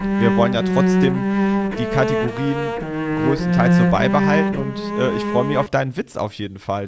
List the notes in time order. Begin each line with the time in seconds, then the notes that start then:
0.00 G3
0.58 F#3
1.14 G3
1.74 A3
2.28 A#3
2.81 D#3
3.38 F3
3.96 G3
4.56 G#3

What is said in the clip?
wir wollen ja trotzdem die Kategorien größtenteils so beibehalten und äh, ich freue mich auf deinen Witz auf jeden Fall.